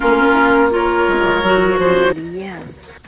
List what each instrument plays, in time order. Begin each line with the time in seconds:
0.00 bassoon A#3, clarinet C#4, oboe F4, flute A#4
0.70 clarinet F4, oboe A#4, flute C#5
1.08 bassoon G#3
1.42 bassoon F#3, clarinet F#4
1.78 bassoon F3, oboe C5